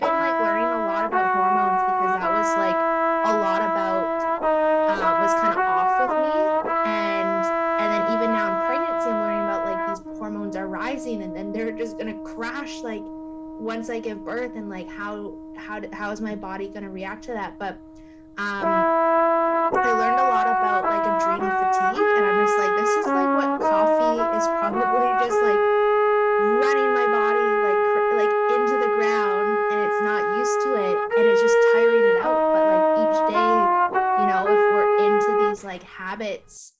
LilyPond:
\new Staff \with { instrumentName = "trombone" } { \time 4/4 \tempo 4 = 54 e'4 fis'4 e'2 | dis'8 e'8 fis'8 dis'8 e'2~ | e'4 dis'2.~ | dis'1~ |
dis'8. e'4 fis'4 e'8 fis'8 gis'16~ | gis'8. cis'8 dis'8 e'8 fis'8 gis'4~ gis'16~ | gis'1 | ais'4 dis'4 f'8 fis'8 gis'4 | }